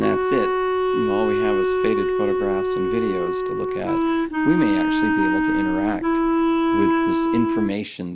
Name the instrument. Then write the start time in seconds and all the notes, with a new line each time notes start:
clarinet
0.00 F#4
3.84 E4
4.30 D#4
6.00 E4